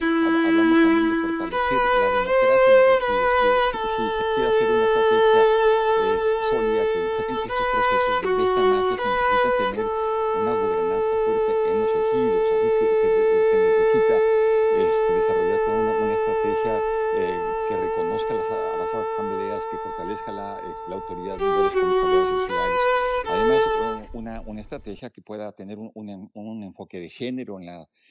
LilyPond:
\new Staff \with { instrumentName = "violin" } { \time 4/4 \tempo 4 = 80 e'2 b'4 c''4 | b'4 a'2.~ | a'2 b'4 fis'4 | b'4 a'2.~ |
a'1~ | a'1~ | a'1~ | a'8 g'8 fis'4 b'4 a'4 | }